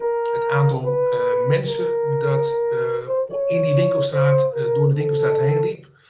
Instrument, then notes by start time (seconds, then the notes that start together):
horn
0.00 A#4
0.83 B4
1.66 A#4
3.06 C5
3.30 C#5
4.11 C5
4.52 A#4
4.94 A4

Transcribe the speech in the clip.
het aantal eh, mensen dat eh, in die winkelstraat, eh, door de winkelstraat heen liep.